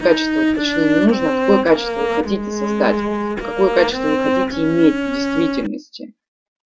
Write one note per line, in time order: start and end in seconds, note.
0.00 0.56 D#4
0.56 1.10 D4
1.10 1.66 C4
1.67 2.24 A#3
2.24 3.37 G#3
3.40 3.92 A#3
3.92 4.49 C4
4.50 5.63 C#4